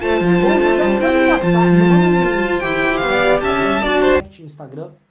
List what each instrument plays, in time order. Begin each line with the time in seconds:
0.00 cello A3, viola F4, violin C5 A5
0.20 cello F3
0.41 cello G3
0.60 cello A3
0.83 cello G3
1.00 cello C4, viola E4, violin G5
1.41 cello F3, viola F4, violin A5
2.23 cello F4
2.59 cello E4, viola G4, violin G5
2.97 cello B3, violin F5
3.10 violin D5
3.41 cello C#4, violin E5 A5
3.82 cello D4, viola F#4, violin D5
4.02 violin C5